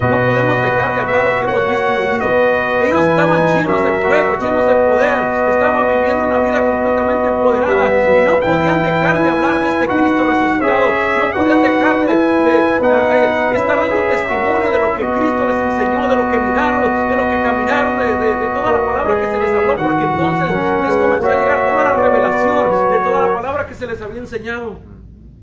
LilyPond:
<<
  \new Staff \with { instrumentName = "trumpet" } { \time 4/4 \tempo 4 = 82 dis''4. e''8 fis''4 dis''4 | gis''4 e''4 dis''2~ | dis''2~ dis''8 e''4 g''8~ | g''8 gis''4 fis''4 e''4 fis''8~ |
fis''8 gis''4 fis''4 e''4.~ | e''8 dis''2.~ dis''8~ | dis''2~ dis''8 e''8 fis''4~ | fis''4 e''4 d''4 cis''4 | }
  \new Staff \with { instrumentName = "horn" } { \time 4/4 b'2 cis''4 b'4~ | b'4 ais'4 b'2~ | b'1~ | b'2~ b'8 cis''4 b'8~ |
b'2.~ b'8 ais'8~ | ais'8 b'2.~ b'8~ | b'1 | ais'8 b'8 cis''4. b'4 ais'8 | }
  \new Staff \with { instrumentName = "trombone" } { \time 4/4 fis'1 | e'8 dis'8 cis'8 fis'2~ fis'8~ | fis'2~ fis'8 b4 e'8~ | e'4. fis'4 gis'4 fis'8~ |
fis'8 e'4 dis'4 e'8 gis'8 fis'8 | e'8 fis'2.~ fis'8~ | fis'2 gis'4 fis'4 | cis'4 fis'2. | }
  \new Staff \with { instrumentName = "tuba" } { \time 4/4 b,4 b4 ais4 b4 | e4 fis4 b2~ | b2~ b8 g8 fis8 e8~ | e8 e'4 dis'4 cis'4 dis'8~ |
dis'8 e'4 b4 cis'4.~ | cis'8 b2.~ b8~ | b4. ais8 gis4 dis8 e8 | fis8 gis8 ais4 b4 fis4 | }
>>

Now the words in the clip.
no podemos dejar de hablar lo que hemos visto y oído. Ellos estaban llenos de fuego, llenos de poder, estaban viviendo una vida completamente empoderada y no podían dejar de hablar de este Cristo resucitado, no podían dejar de, estar dando testimonio de lo que Cristo les enseñó, de lo que miraron, de lo que caminaron, de, de toda la palabra que se les habló, porque entonces les comenzó a llegar toda la revelación de toda la palabra que se les había enseñado.